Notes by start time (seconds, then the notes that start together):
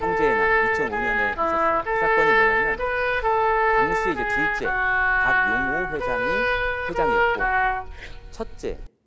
0.00 A4
0.90 G#4
1.36 E4
1.85 A4
2.78 B4
3.22 A4
4.15 G#4
4.63 F#4
5.99 B4
6.94 A#4
7.38 F#4